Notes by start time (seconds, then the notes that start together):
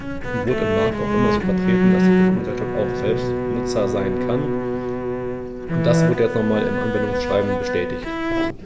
0.00 C#4
0.24 B3
0.48 A3
0.93 G#3
1.42 F#3
2.36 B2
5.68 E3
6.13 B3
8.04 E4